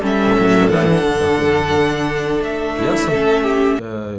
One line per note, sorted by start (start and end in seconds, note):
0.00 0.37 G3
0.00 0.70 C#4
0.00 2.76 A4
0.00 0.68 E5
0.38 0.71 F#3
0.68 1.03 E3
0.68 3.11 D4
0.68 2.41 F#5
1.03 2.40 D3
2.40 3.78 A3
2.40 3.79 E5
2.77 3.10 E4
3.10 3.79 C#4
3.10 3.42 A4
3.42 3.77 G4